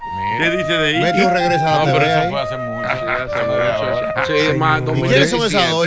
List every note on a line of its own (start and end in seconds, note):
0.00 0.42 A#5
0.42 0.89 D#5
0.92 1.38 F5
1.38 1.84 G5
1.84 2.31 F5
2.32 3.25 D#5
3.26 3.70 D5
3.70 4.15 D#5
4.15 4.61 C5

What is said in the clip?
Mira. ¿Qué dice de Icha? Metro regresa a la No, pero eso ahí. fue hace mucho. Sí, hace mucho. Sí, más ¿Y quiénes son 2017. esas dos?